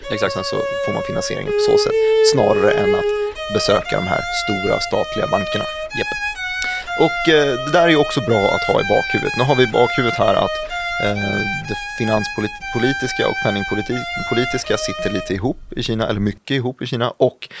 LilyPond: \new Staff \with { instrumentName = "violin" } { \time 4/4 \tempo 4 = 125 cis''2. gis'4 | a'4 gis'2 dis''4 | f''2~ f''16 dis''4.~ dis''16~ | dis''16 gis''4 fis''4 f''4 dis''8.~ |
dis''4~ dis''16 f''4 g''4 gis''8 g''16~ | g''16 f''4 dis''4 f''4 g''8.~ | g''16 gis''2 g''4.~ g''16~ | g''4 f''4. dis''4. | }